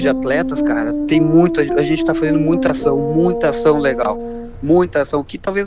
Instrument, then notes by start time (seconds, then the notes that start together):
tuba
0.00 C4
0.55 D4
1.12 E4
1.68 F4
1.96 E4
2.23 D4
2.51 C4
2.80 A#3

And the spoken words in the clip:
de atletas, cara. Tem muita, a gente está fazendo muita ação, muita ação legal, muita ação que talvez